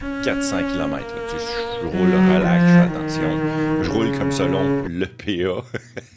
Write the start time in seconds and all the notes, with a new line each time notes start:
0.01 C#4
0.98 A#3
1.92 F#3
2.44 F3
2.87 D#3
3.87 C#3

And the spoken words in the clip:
400 km. Là. Tu sais, je roule relax, je fais attention. Je roule comme selon le PA.